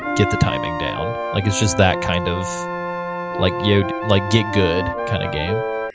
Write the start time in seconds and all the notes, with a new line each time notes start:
0.00 D4 F4 F5
0.47 D5 A#5
0.83 C5
0.94 A#3 D5 G5
1.41 C4 E4 C5
1.89 F3 F4 A5
3.34 F4
3.81 E4 G5
4.01 F4 A5
4.27 E4
4.48 D4 D5
4.72 C4
4.94 A#3 G5
5.21 E4
5.36 D4
5.45 A3 E4 C#5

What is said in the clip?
get the timing down. Like it's just that kind of like yo like get good kind of game.